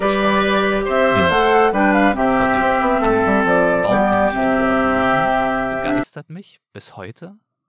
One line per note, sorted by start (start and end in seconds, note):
0.00 0.86 G3
0.00 1.29 G4
0.00 0.84 B4
0.00 0.83 D5
0.85 1.29 C4
0.85 1.71 C5
0.85 1.29 E5
1.29 1.72 A3
1.29 1.73 A4
1.29 1.73 F#5
1.72 2.15 G3
1.72 2.12 D4
1.72 2.15 B4
1.72 1.93 G5
1.93 2.14 F5
2.12 2.59 C3
2.12 3.85 C4
2.12 3.01 G4
2.12 3.45 E5
2.59 2.80 C4
2.80 2.99 B3
2.99 3.21 A3
2.99 3.87 A4
3.26 3.44 G3
3.44 3.87 F3
3.44 4.32 D5
3.87 4.30 G3
3.87 4.32 B3
3.87 6.04 G4
4.32 6.04 C3
4.32 5.83 C4
4.32 6.04 E5
5.83 6.04 D4